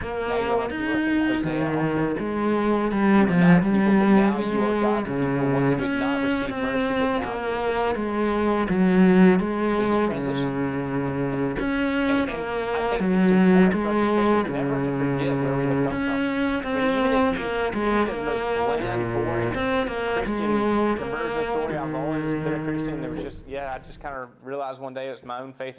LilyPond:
\new Staff \with { instrumentName = "cello" } { \time 4/4 \tempo 4 = 83 ais4 dis'4 dis4 gis4 | g8 f8 g4 gis4 cis4 | cis'4 c'4 ais4 gis4 | fis4 gis4 cis2 |
cis'4 ais4 fis4 gis4 | cis2 cis'4 c'4 | ais8 gis8 ais4 ais,4 c'8 ais8 | gis4 ais4 dis2 | }